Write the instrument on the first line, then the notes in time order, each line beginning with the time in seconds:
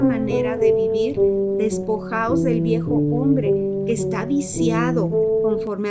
tuba
0.00 C4
0.30 B3
0.56 A3
1.16 G3
1.69 F#3
2.28 E3
2.86 D3
3.42 G3
3.96 F#3
4.55 E3
5.10 A3